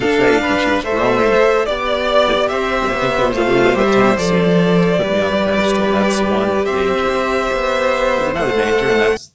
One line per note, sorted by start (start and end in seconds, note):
0.00 0.83 D4
0.00 0.84 D4
0.00 0.40 A4
0.00 0.82 F5
0.41 0.82 B4
0.83 1.66 A3
0.83 1.65 A4
0.83 1.65 C5
0.83 1.66 E5
1.65 2.51 B3
1.65 3.32 G4
1.65 2.48 D5
2.48 2.92 C4
2.48 5.00 C5
2.48 3.31 E5
2.92 3.32 B3
3.32 3.74 A3
3.32 3.73 F4
3.32 3.77 F5
3.73 4.17 G3
3.73 4.15 G4
3.73 4.17 E5
4.17 5.00 F3
4.17 4.97 A4
4.17 6.65 D5
4.97 6.66 G3
4.97 8.31 G4
4.97 6.65 B4
6.65 7.50 C4
6.65 9.15 C5
6.65 8.31 E5
7.52 8.35 B3
8.35 9.17 A3
8.35 9.17 A4
8.35 9.17 F#5